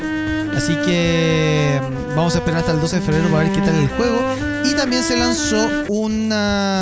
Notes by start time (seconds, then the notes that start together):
0.00 D#4
0.46 D4
0.94 C4
1.92 B3
2.90 G3
3.89 C4
4.38 D4
4.89 E4
5.36 D4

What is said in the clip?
Así que mm, vamos a esperar hasta el 12 de febrero para ver qué tal el juego. Y también se lanzó una.